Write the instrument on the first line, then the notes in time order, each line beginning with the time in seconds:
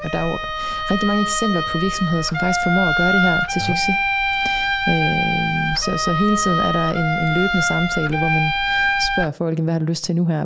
oboe
0.00 D#5
2.33 F5
3.47 G5
5.81 D#5
6.93 F5
8.11 G5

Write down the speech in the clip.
Og der er jo rigtig mange eksempler på virksomheder, som faktisk formår at gøre det her til ja. succes. Øh, så, så hele tiden er der en, en løbende samtale, hvor man spørger folk, hvad har du lyst til nu her?